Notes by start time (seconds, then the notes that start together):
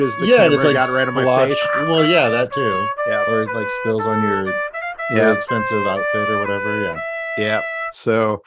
0.00 C#5
1.48 D5
1.96 E5
2.23 D5
2.50 C#5
2.97 D5
3.46 B4
3.98 A4
4.45 D5
4.73 E5
4.81 F5
4.98 E5
5.21 D5
5.47 C5
5.95 D5
6.44 B4
6.94 E5